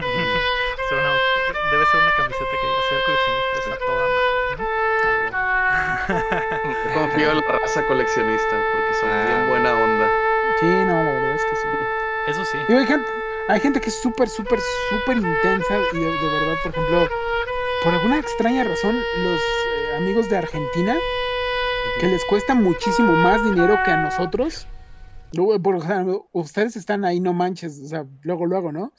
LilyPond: \new Staff \with { instrumentName = "oboe" } { \time 4/4 \tempo 4 = 79 b'4 c''4 d''4 c''4~ | c''4 b'4 a'4 fis'4 | a'1~ | a'1~ |
a'2. b'4 | a'8 b'8 cis''4 b'8 ais'8 b'4 | ais'2. b'4~ | b'2 ais'4 fis'4 | }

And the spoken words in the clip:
O sea, una- debe ser una camiseta que diga ser coleccionista es a toda madre, ¿no? Yo confío en la raza coleccionista porque son Ah, bien buena onda. Sí, no, la verdad es que sí. Eso sí. Digo, hay, gente, hay gente que es súper, súper, súper intensa y de, de verdad, por ejemplo, por alguna extraña razón, los eh, amigos de Argentina, que les cuesta muchísimo más dinero que a nosotros. Luego, por ejemplo, ustedes están ahí, no manches, o sea, luego, luego, ¿no?